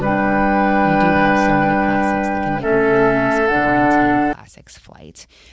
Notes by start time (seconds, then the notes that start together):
0.00 G3 D4 B4 G5
2.60 A3 C#4 A4 E5
3.47 D3 D4 F#5